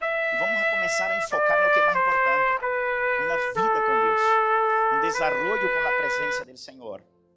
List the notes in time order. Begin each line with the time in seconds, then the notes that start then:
0.01 E5
1.30 D5
1.94 C5
2.61 B4
3.55 A4
5.13 B4